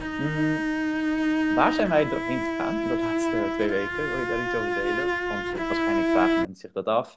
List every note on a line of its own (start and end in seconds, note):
0.00 1.85 D#4
1.86 3.70 E4
3.70 5.54 F4
5.58 6.45 E4